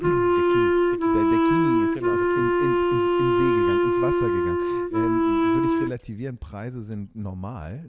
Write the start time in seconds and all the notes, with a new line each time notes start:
0.00 F4
0.97 E4
2.00 F4
4.90 E4